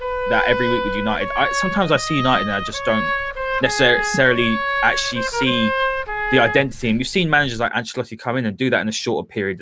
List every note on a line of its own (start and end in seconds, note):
0.00 1.19 B4
1.19 1.80 C#5
1.81 2.72 D#5
2.72 3.33 C#5
3.35 3.62 C5
3.62 4.23 G#4
4.25 5.14 C#5
5.14 5.29 C5
5.32 5.45 A#4
5.45 6.06 C5
6.06 6.67 G#4